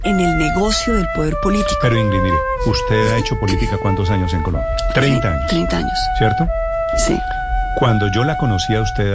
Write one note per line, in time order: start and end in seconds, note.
0.02 0.62 F5
0.62 1.26 E5
1.30 1.94 D5
1.94 2.57 C5
2.57 3.20 B4
3.20 4.49 A4
4.53 5.80 E5
5.80 6.44 F#5
6.46 7.09 E5
7.09 9.03 F#5